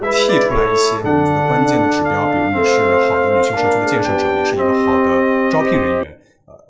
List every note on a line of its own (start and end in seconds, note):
0.00 0.50 G#3
0.00 1.02 E4
0.00 0.53 B4
0.00 0.27 E5
0.28 0.50 D5
0.50 1.03 A3
0.50 2.55 A4
0.50 1.00 C#5
1.02 1.52 D3
1.02 2.51 D4
1.02 2.04 F#5
1.52 2.53 D4
2.04 4.03 F5
2.51 3.55 A3
2.51 3.52 C4
2.51 3.55 C5
3.55 4.05 A#3
3.55 4.56 D4
3.55 3.80 A#4
3.82 4.05 G#4
4.03 4.56 B3
4.03 5.57 G4
4.03 4.54 G5
4.56 5.57 C4
4.56 6.03 C4
4.56 6.03 D#5
5.58 6.03 G4
5.58 6.03 C5